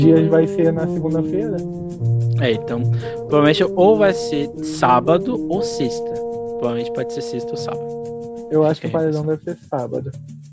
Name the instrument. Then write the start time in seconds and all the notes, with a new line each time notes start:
tuba
0.00 G3
0.76 F3
1.00 D#3
1.50 F3
1.99 A#2
2.52 A#3
2.77 A#2
3.02 A#3
3.28 G#3
3.53 G3
3.79 D#3
4.03 A#3
4.53 D#3
4.81 F3
5.04 G3
5.28 D#3
5.55 A#3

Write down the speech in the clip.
dias vai ser na segunda-feira. É, então, provavelmente ou vai ser sábado ou sexta. Provavelmente pode ser sexta ou sábado. Eu acho Fica que o paredão deve ser sábado.